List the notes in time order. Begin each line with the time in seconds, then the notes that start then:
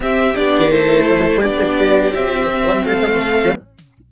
0.00 C4 G4 E5
0.35 B3 D4 D5
0.69 A3 E4 A4 C5
1.41 B3 D4 G4 D5
2.14 C4 E5
2.83 A3 A4 F5